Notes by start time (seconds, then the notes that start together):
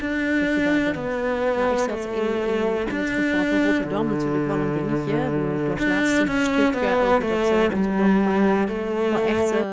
0.00 D4
0.94 B3
1.89 A3
2.90 D4
3.84 D3
5.78 D4
6.27 C#4
6.73 B3
7.21 A3
7.73 G3
8.68 A3